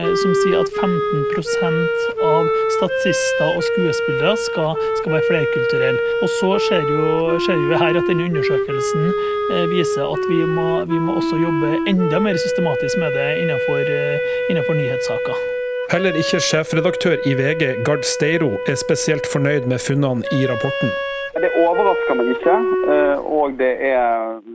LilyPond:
\new Staff \with { instrumentName = "clarinet" } { \time 4/4 \tempo 4 = 83 g'4 gis'4 ais'4 a'4 | c''4 ais'4. a'8 ais'4~ | ais'4 a'4 f'4. g'8 | gis'2 fis'4 e'4~ |
e'8 a'8 b'2.~ | b'2 cis''4 b'4~ | b'1 | cis''4. b'8 ais'4 fis'4 | }